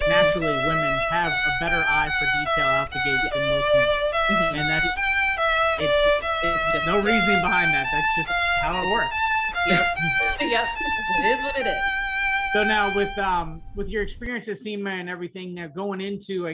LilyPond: \new Staff \with { instrumentName = "violin" } { \time 4/4 \tempo 4 = 145 d''4 e''2 fis''4 | g''4 fis''4 e''4 fis''4 | d''2 e''4 fis''4 | g''4 e''4 d''4 e''4~ |
e''4 f''4 g''4 a''4 | f''4 ais''4 a''4 f''4 | g''4 ais''4 a''2 | g''1 | }